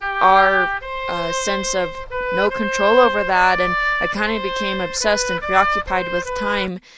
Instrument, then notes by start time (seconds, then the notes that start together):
oboe
0.00 G4
0.81 C5
2.10 B4
2.50 C5
3.33 D5
4.16 C5
5.00 B4
5.41 D5
5.86 C5
6.25 B4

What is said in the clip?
our uh, sense of no control over that and I kind of became obsessed and preoccupied with time